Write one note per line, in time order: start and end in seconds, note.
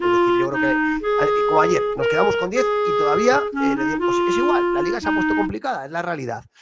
0.00 0.50 F4
0.50 1.00 D#4
1.00 1.97 G#4
1.97 2.48 A#4
2.53 3.52 G#4
3.52 3.75 C#4
3.75 3.98 D#4
3.98 4.98 F4
5.01 5.49 D#4